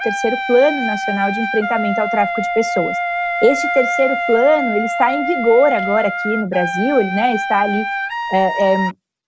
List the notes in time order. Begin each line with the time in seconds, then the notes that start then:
0.00 G5
1.61 F5
6.52 G5
8.09 A#5